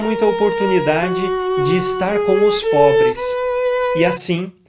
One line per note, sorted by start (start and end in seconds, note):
0.00 1.01 A#4
1.01 2.06 F#4
2.10 2.62 G#4
2.62 3.15 A4
3.15 4.17 B4